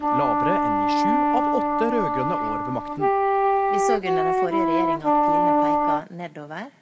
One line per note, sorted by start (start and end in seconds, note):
0.00 2.98 D4
2.98 3.98 G4
4.01 4.47 F#4
4.47 4.97 E4
5.00 6.00 D4